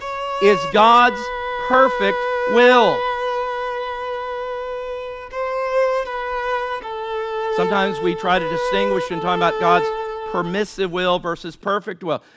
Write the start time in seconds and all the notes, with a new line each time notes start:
0.00 C#5
0.74 B4
5.31 C5
6.05 B4
6.82 A4
8.34 B4
9.09 A4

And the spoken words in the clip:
is God's perfect will. Sometimes we try to distinguish in talking about God's permissive will versus perfect will.